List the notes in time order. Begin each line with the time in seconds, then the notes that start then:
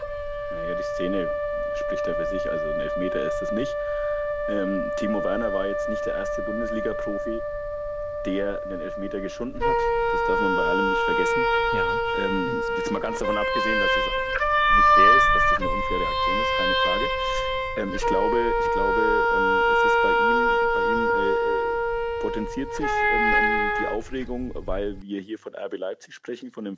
0.00 D5
9.60 A#4
13.23 C5
14.39 D5
15.61 C5
18.01 A#4
22.81 G#4